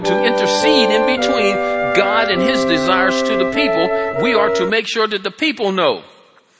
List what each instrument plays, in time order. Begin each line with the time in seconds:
0.00 tuba G3, trombone D4, horn B4, trumpet G5
0.59 tuba A3, horn C5
1.15 tuba B3, trombone G4, horn D5, trumpet F5
2.35 tuba C4, horn C5, trumpet E5
3.53 tuba C#4, trombone A4, horn E5
4.14 trombone A#4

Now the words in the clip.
to intercede in between God and his desires to the people. We are to make sure that the people know